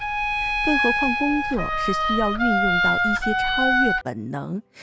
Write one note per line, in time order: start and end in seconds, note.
0.00 1.57 G#5
1.57 2.38 D#5
2.38 3.19 F5
3.21 4.01 F#5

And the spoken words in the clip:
更何况，工作是需要运用到一些超越本能